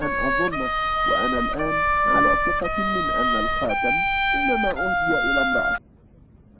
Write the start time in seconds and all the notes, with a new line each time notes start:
0.00 C#5
0.51 D#5
1.58 D5
2.63 D#5
3.68 G5
4.75 F5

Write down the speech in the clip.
أن أظن وأنا الآن على ثقة من أن الخاتم إنما أهدي إلى امرأة.